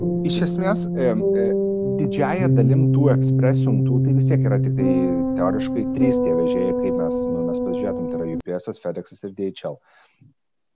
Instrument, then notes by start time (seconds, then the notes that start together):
tuba
0.00 F3
1.18 G3
2.38 C3
4.78 C4
5.99 B3